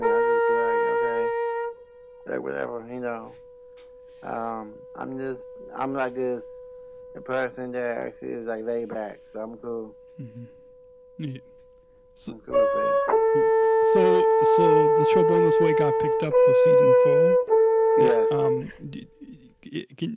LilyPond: \new Staff \with { instrumentName = "horn" } { \time 4/4 \tempo 4 = 103 ais'2. b'4~ | b'1~ | b'1~ | b'1~ |
b'1~ | b'4. cis''4 a'4.~ | a'1 | b'2 a'2 | }